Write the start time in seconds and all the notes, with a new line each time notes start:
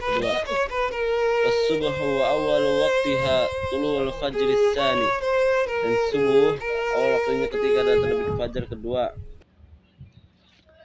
0.00 B4
0.22 D#5
0.45 C#5
0.69 B4
0.90 A#4
1.80 C5
4.33 G#4
4.77 C#5
5.21 C5
5.66 A#4
6.11 G#4
6.60 A#4
7.51 G#4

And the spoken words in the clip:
kedua. Wasubuhu wa awal waktiha tulu'il fajr sani. Dan subuh awal waktunya ketika ada terbit fajar kedua.